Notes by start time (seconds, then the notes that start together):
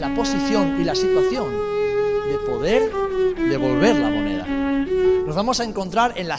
0.00 C#4
0.89 F#4
1.34 G#4
2.68 A4
2.92 G4
3.10 F#4
3.37 E4
3.56 D4
4.45 C#4
4.86 F#4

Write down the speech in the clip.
la posición y la situación de poder devolver la moneda. Nos vamos a encontrar en la